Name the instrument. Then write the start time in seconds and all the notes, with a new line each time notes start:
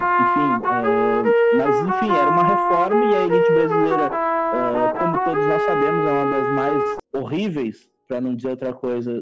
trombone
0.00 F4
0.64 F#4
0.83 G#4
1.24 A#4
1.64 G#4
1.88 F#4
2.08 F4
2.89 G#4
3.29 A#4
3.70 G#4
3.90 F#4
4.12 E4
4.74 D#4
4.95 E4
5.13 F#4
5.33 G#4